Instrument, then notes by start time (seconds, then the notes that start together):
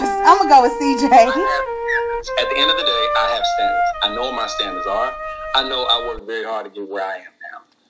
flute
0.00 G4
0.58 A#4
1.15 C5
1.65 A#4
2.26 C5
2.80 D5
3.39 F5
3.92 D#5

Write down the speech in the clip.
With, I'm gonna go with CJ. have. At the end of the day, I have standards. I know what my standards are. I know I work very hard to get where I am now.